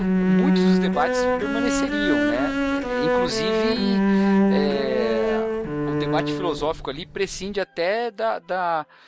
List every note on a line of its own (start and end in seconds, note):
0.00 0.94 F#3
0.94 1.41 B3
1.41 1.88 C#4
1.88 2.35 D4
2.35 2.82 C#4
2.82 3.29 B3
3.29 3.76 A3
3.76 4.70 G3
4.72 5.64 A3
5.64 6.58 D3